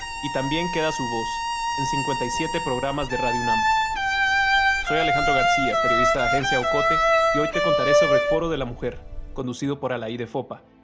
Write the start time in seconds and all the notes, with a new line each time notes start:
0.00 A#5
3.09 A5
3.95 G5
4.86 F5
5.72 E5
6.18 F5
6.42 G5
6.62 E5
7.52 D5